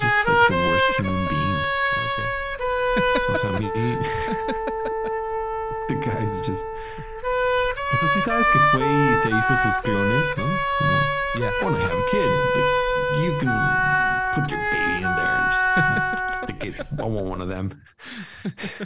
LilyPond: \new Staff \with { instrumentName = "oboe" } { \time 4/4 \tempo 4 = 116 gis'8 ais'8 c''4 cis''2~ | cis''4 b'2 a'4~ | a'1~ | a'2 b'4 cis''4 |
d''4 a'4 fis'4 b'4 | cis''2 b'8 ais'8 b'4~ | b'2 fis'2 | gis'4 fis'2. | }